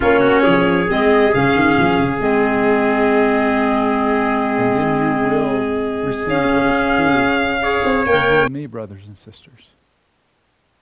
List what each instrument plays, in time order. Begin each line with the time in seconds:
0.00 tuba A#3, clarinet C#4, trumpet F4, violin C#5
0.20 trumpet F#4
0.43 tuba F3, trumpet G#4
0.87 tuba G#3, clarinet C4, violin D#5
1.33 tuba C#3, clarinet C#4, violin F5
1.55 tuba D#3
1.78 tuba F3
1.99 tuba C#3
2.18 tuba G#3, clarinet C4, violin D#5
6.27 tuba C#4, clarinet C#4, violin F5
7.61 clarinet G#4, trumpet C#5
7.84 tuba C4
8.06 tuba A#3, clarinet A#4, violin G5